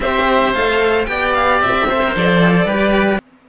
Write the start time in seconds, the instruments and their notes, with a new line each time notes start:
0.00 cello C4 G4, oboe C5, violin E5
0.53 cello A3 A4, violin F5
1.04 cello B3 G4, oboe D5, violin G5
1.34 violin F5
1.61 cello C4, violin E5
1.88 cello A4, oboe C5
2.03 cello A#4
2.15 cello F3 A4, violin D5
2.65 cello G3 G4, oboe B4